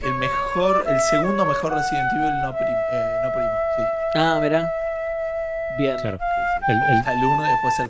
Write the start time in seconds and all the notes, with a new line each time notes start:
0.02 C#5
0.62 D5
0.85 E5
1.23 C#5
1.67 F#5
2.49 E5
6.19 F5
6.61 G5
7.04 A5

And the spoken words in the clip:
el mejor, el segundo mejor Resident Evil no primo, eh, no primo sí. Ah, mirá. Bien. Claro. sí, sí. El- el- está el 1 y después el